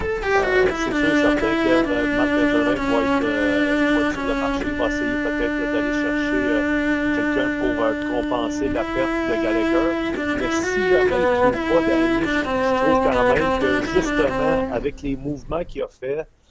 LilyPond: \new Staff \with { instrumentName = "cello" } { \time 4/4 \tempo 4 = 130 a'8 g'8 fis'8 e'8 d'4 e'4 | d'2 cis'4 d'4~ | d'4 cis'4 d'2~ | d'1~ |
d'2. e'4~ | e'2 d'8 e'8 fis'4 | b4 e'4. d'8 c'4~ | c'8 b8 c'8 d'8 e'8 d'8 c'4 | }